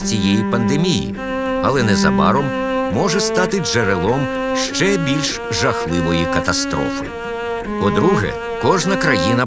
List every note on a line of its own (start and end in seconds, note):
0.00 1.14 G3
1.17 1.75 C4
1.77 2.36 G3
2.38 2.93 C4
2.93 3.50 A3
3.50 4.09 A#3
4.09 4.68 C4
4.70 5.28 C#4
5.30 5.89 A#3
5.89 6.45 C4
6.45 7.04 C#4
7.06 7.64 A#3
7.65 8.22 G#3
8.22 8.81 A#3
8.82 9.39 C4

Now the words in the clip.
цієї пандемії, але незабаром може стати джерелом ще більш жахливої катастрофи. По-друге, кожна країна